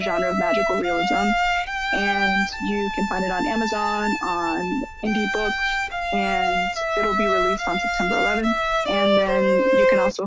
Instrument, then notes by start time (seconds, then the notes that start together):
violin
0.00 E5
0.83 F5
1.66 G5
2.51 A5
5.05 G5
5.90 F5
6.75 E5
7.57 F5
8.43 E5
8.85 D5
9.27 C5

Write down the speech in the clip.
genre of magical realism. And you can find it on Amazon, on indie books, and it'll be released on September 11th. And then you can also